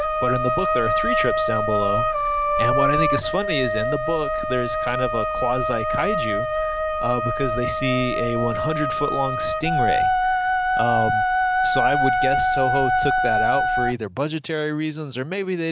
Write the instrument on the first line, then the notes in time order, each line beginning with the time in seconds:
flute
0.00 D#5
2.13 D5
3.21 D#5
9.62 F#5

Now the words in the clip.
but in the book there are three trips down below. And what I think is funny is in the book there's kind of a quasi kaiju uh, because they see a 100 foot long stingray. Um, so I would guess Toho took that out for either budgetary reasons or maybe they